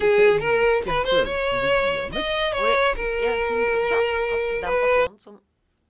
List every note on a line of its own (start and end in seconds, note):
0.00 0.40 G#4
0.40 0.82 A#4
0.86 1.04 B4
1.04 1.25 C5
1.25 2.10 C#5
2.12 2.52 D#5
2.52 2.95 C#5
2.95 4.64 A#4
4.65 5.07 B4